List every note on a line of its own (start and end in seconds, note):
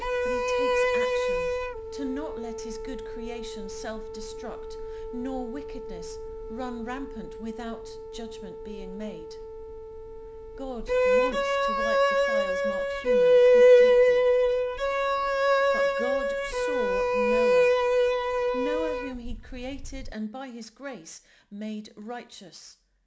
0.00 1.73 B4
1.73 10.86 A4
10.88 11.31 B4
11.32 13.04 C#5
13.04 14.77 B4
14.77 16.51 C#5
16.51 19.12 B4